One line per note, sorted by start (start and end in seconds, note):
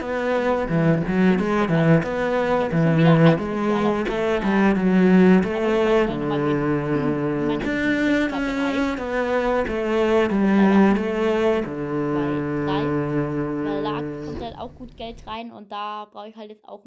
0.00 0.67 B3
0.69 1.02 E3
1.07 1.39 F#3
1.39 1.68 G#3
1.68 2.02 E3
2.03 2.70 B3
2.72 3.38 E3
3.38 4.05 G#3
4.08 4.42 A3
4.43 4.75 G3
4.75 5.43 F#3
5.43 6.09 A3
6.09 7.60 D3
7.64 8.30 D4
8.30 8.97 C#4
8.98 9.65 B3
9.67 10.29 A3
10.29 10.96 G3
10.96 11.63 A3
11.65 14.34 D3